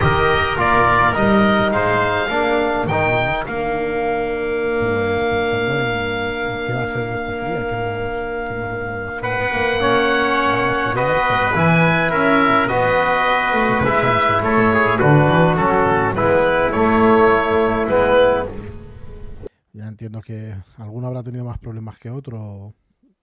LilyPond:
<<
  \new Staff \with { instrumentName = "oboe" } { \time 4/4 \tempo 4 = 104 dis''4 d''4 dis''4 f''4~ | f''4 g''4 f''2~ | f''1~ | f''1 |
fis''2. dis''4 | gis''4 e''4 dis''2 | e''4 cis''4 b'4 a'4 | b'4 cis''2 b'4 | }
  \new Staff \with { instrumentName = "trumpet" } { \time 4/4 ais'2. c''4 | ais'1~ | ais'1~ | ais'1 |
b'4 cis''2 b'4~ | b'4 ais'4 b'2~ | b'4 a'8 gis'8 fis'2 | e'1 | }
  \new Staff \with { instrumentName = "trombone" } { \time 4/4 g'4 f'4 dis'2 | d'4 dis'4 d'2~ | d'1~ | d'1~ |
d'4 cis'2 fis'4 | e'2 fis'2 | e'2 d'4 cis'4 | b4 a2 b4 | }
  \new Staff \with { instrumentName = "double bass" } { \time 4/4 dis4 ais4 g4 gis4 | ais4 dis4 ais2~ | ais1~ | ais1~ |
ais16 b16 ais2~ ais8 b4 | e4 cis'4 b4. a8 | gis4 a4 d8 e8 fis4 | gis4 a2 gis4 | }
>>